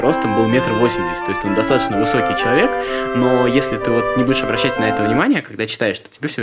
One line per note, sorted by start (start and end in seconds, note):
0.00 0.49 C4
0.00 0.49 E4
0.00 1.20 C5
0.00 0.47 G5
0.48 0.94 F3
0.48 1.42 F4
0.48 1.66 A5
0.94 1.42 F4
1.20 1.43 D5
1.42 1.90 C#4
1.42 1.89 E4
1.42 1.89 E5
1.67 1.91 G5
1.89 2.14 D4
1.89 2.36 A4
1.89 2.84 D5
1.89 2.37 F5
2.14 2.38 C4
2.36 2.86 B3
2.36 4.72 G4
2.36 2.60 G5
2.60 2.84 F5
2.84 3.79 C4
2.84 3.79 C5
2.84 3.79 E5
3.79 4.25 B3
3.79 4.26 D5
3.79 4.27 D5
4.25 4.48 C4
4.25 5.19 C5
4.25 4.75 E5
4.53 4.75 B3
4.73 5.19 A3
4.73 4.96 C4
4.73 5.19 F5
4.96 5.19 D4